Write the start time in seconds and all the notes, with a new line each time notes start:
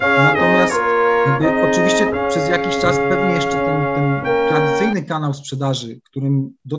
0.00 C#4 G#4 F5
0.35 C4 D#4 D#5
0.69 A#3 F4 A#4 C#5
1.41 C4 D#4 G#4 D#5
2.12 C#4 F5
2.84 C#3
3.51 C#4
4.22 A#3 A#4 G5